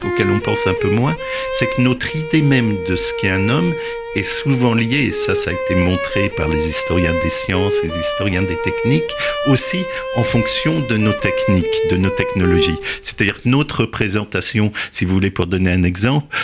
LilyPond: \new Staff \with { instrumentName = "violin" } { \time 4/4 \tempo 4 = 150 f'4 ais'4 gis'8 ais'8 c''4~ | c''4 ais'2.~ | ais'1~ | ais'8. gis'4 c''4 cis''8 c''8 ais'16~ |
ais'8. c''2 gis'4 d''16~ | d''8. ais'2 d''4~ d''16 | c''2.~ c''8 d''8 | c''4 a'4 b'4 g'4 | }